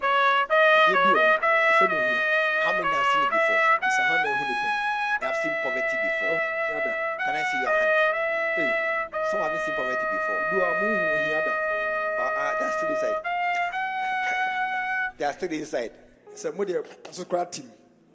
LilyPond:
\new Staff \with { instrumentName = "trumpet" } { \time 4/4 \tempo 4 = 127 cis''4 dis''4 cis''8 dis''8 e''4 | dis''2 cis''4 e''4 | fis''4 gis''2 e''4~ | e''2.~ e''16 fis''8.~ |
fis''16 dis''4 e''2 dis''8.~ | dis''1~ | dis''1 | f''4 fis''2. | }